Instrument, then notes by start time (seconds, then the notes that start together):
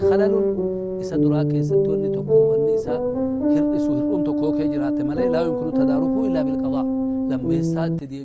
tuba
0.00 G3
0.56 F#3
1.12 D3
1.69 G3
2.27 A3
2.86 B3
3.14 C4
3.40 D4
5.16 B3
5.71 C4
7.43 E3